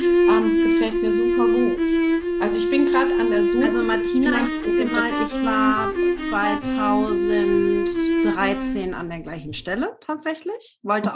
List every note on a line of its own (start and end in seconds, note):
0.00 0.42 F4
0.42 0.86 E4
0.91 1.77 F4
1.77 2.21 E4
2.21 4.39 F4
4.39 4.61 D#4
4.64 4.85 F4
4.85 5.07 D#4
5.08 5.29 D4
5.29 5.73 C4
5.75 5.95 G4
5.95 6.17 F4
6.18 6.40 D#4
6.40 6.61 D4
6.61 7.05 C4
7.08 7.94 F4
7.94 8.38 E4
8.38 8.82 C4